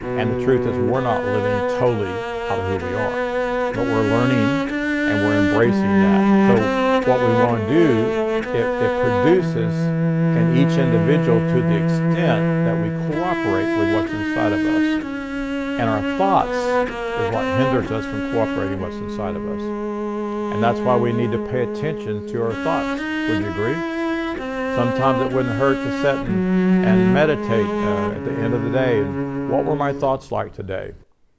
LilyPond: \new Staff \with { instrumentName = "cello" } { \time 4/4 \tempo 4 = 64 b,4 b4 ais4 b4 | cis'4 d'4 g4 c'8 b8 | a4 b4 e2~ | e2 e'4 dis'4 |
cis'4. b8 ais8 c'8 cis'4 | gis1 | cis'8 dis'8 e'4 c'4 cis'4 | fis4 gis4 cis2 | }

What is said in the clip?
And the truth is, we're not living totally out of who we are, but we're learning and we're embracing that. So what we want to do, it, it produces in each individual to the extent that we cooperate with what's inside of us. And our thoughts is what hinders us from cooperating what's inside of us. And that's why we need to pay attention to our thoughts. Would you agree? Sometimes it wouldn't hurt to sit and, and meditate uh, at the end of the day and what were my thoughts like today?